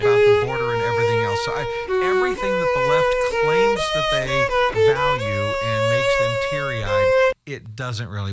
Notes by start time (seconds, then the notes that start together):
0.01 G#4
0.47 A#4
1.87 F#4
2.37 B4
3.30 A#4
3.76 D#5
4.27 C#5
4.48 B4
4.74 A4
4.95 B4
5.18 C#5
6.86 C5